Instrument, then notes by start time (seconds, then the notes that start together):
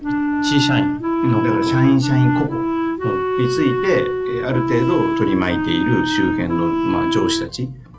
clarinet
0.00 D4
1.00 E4
1.99 D4
2.47 E4
2.97 F#4
4.49 E4
5.46 D#4
6.46 E4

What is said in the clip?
小社員のこと？だから社員社員個々うんについてえーある程度取り巻いている周辺の、まあ、上司たち